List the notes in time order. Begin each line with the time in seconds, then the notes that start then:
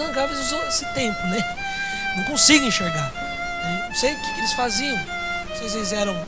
0.00 E5
0.81 F5
1.56 G5
2.33 E5
3.14 F5
3.90 A5
4.67 G5
5.06 F5
5.47 D#5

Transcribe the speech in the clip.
arrancavam esse, tempo, né? Não consigo enxergar. Né? Não sei o que, que, eles faziam. Não sei se eles eram,